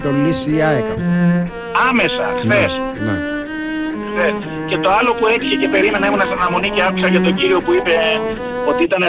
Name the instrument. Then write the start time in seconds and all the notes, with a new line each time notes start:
cello
0.00 C4
0.50 A3
0.97 F3
1.47 A#3
1.97 B3
2.46 C4
2.97 D4
3.46 D#4
3.93 G#3
4.43 D#3
4.90 A#3
5.42 D#4
5.92 C#4
6.13 B3
6.38 A#3
6.64 G#3
6.87 F#3
7.37 C#4
7.62 B3
7.87 A3
8.36 B3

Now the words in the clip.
το λύσει η ΑΕΚ αυτό. Άμεσα, χθες. Ναι. ναι. χθες. Και το άλλο που έτυχε και περίμενα, ήμουν στην αναμονή και άκουσα για τον κύριο που είπε ότι ήταν